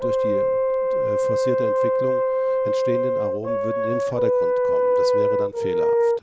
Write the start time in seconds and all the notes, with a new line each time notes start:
0.00 C5
3.43 C#5
4.14 B4
5.53 A#4